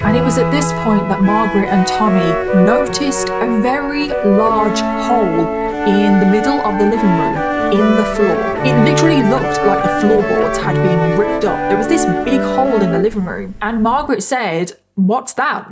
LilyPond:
<<
  \new Staff \with { instrumentName = "flute" } { \time 4/4 \tempo 4 = 147 e''2. gis''4 | fis''4 e''4 d''4 cis''4~ | cis''2 d''4 e''4~ | e''2 fis''2~ |
fis''8 g''8 a''4 g''8 fis''8 e''4~ | e''4 d''4. e''8 fis''4 | g''8 fis''8 e''4 d''2 | g''4 fis''4 e''2 | }
  \new Staff \with { instrumentName = "flute" } { \time 4/4 b'1~ | b'4 cis''4 b'4 ais'4~ | ais'2 b'4 a'4~ | a'1~ |
a'2 d''2 | cis''4 a'2 d''4~ | d''8 b'8 cis''4 a'2 | b'4 fis'4 b'4 a'8 g'8 | }
  \new Staff \with { instrumentName = "cello" } { \time 4/4 gis'2. e'4 | fis'1~ | fis'2. cis'4~ | cis'2 d'2~ |
d'4 e'4 d'4 b'4 | a'8 g'8 fis'4. g'8 a'4 | d'4 a'8 g'8 fis'4. e'8 | d'2. cis'4 | }
  \new Staff \with { instrumentName = "double bass" } { \time 4/4 e2. e'4 | dis'4 ais4 b4 fis4~ | fis2 b4 a4~ | a2 d'2~ |
d'4 cis'4 b8 a8 g4 | a4 d2 d'8 cis'8 | b8 g8 a4 d4 d'8 c'8 | b4 a4 g4 a4 | }
>>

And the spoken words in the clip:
And it was at this point that Margaret and Tommy noticed a very large hole in the middle of the living room. In the floor. It literally looked like the floorboards had been ripped up. There was this big hole in the living room. And Margaret said, What's that?